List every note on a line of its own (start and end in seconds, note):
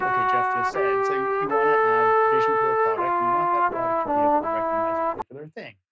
0.00 0.73 F#4
0.74 1.48 G4
1.50 2.97 A4
2.97 3.71 F4
3.71 4.06 E4
4.06 4.42 D4
4.42 5.16 E4